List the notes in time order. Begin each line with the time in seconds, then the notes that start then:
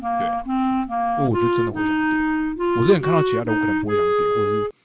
0.00 A#3
0.45 C4
0.87 A#3
1.31 F4
1.71 D#4
2.56 F4
2.99 F#4
3.43 D#4
3.85 G#4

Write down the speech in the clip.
对啊，因为我就真的会想点。我之前看到其他的，我可能不会想点，或者是